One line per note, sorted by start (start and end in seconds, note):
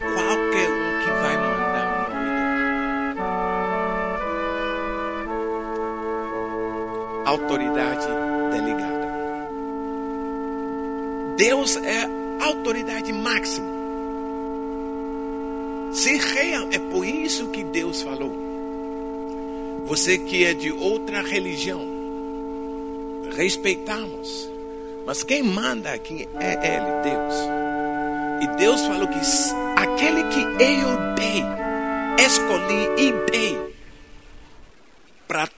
0.00 1.04 A3
0.00 1.06 E4
0.00 2.10 A4
0.00 1.04 C#5
1.04 2.09 F#3
1.04 1.56 A3
1.04 2.07 D5
1.56 2.09 B3
2.07 3.15 C#3
2.07 3.16 C#4
2.07 3.14 G#4
2.07 3.13 E5
3.14 4.19 F#3
3.14 3.68 B3
3.14 4.19 A4
3.14 5.28 D5
3.68 4.21 A3
4.19 5.24 G#3
4.19 7.35 E4
4.19 5.24 B4
5.24 6.29 A3
5.24 29.46 A4
5.24 7.39 C#5
6.31 7.36 A2
7.35 9.45 D3
7.35 9.45 D4
7.35 9.48 F#5
9.45 26.30 A3
9.45 26.31 C#4
9.45 26.32 E5
26.32 28.44 D3
26.32 31.58 D4
26.32 30.53 F#5
28.44 28.95 D4
28.95 29.48 C#4
29.46 29.99 B3
29.46 31.56 B4
29.99 30.52 A3
30.52 31.57 G3
30.52 32.09 E5
31.56 32.62 A3
31.56 32.63 C#4
31.56 33.67 A4
32.09 33.67 D5
32.62 33.68 D3
32.62 33.70 F#4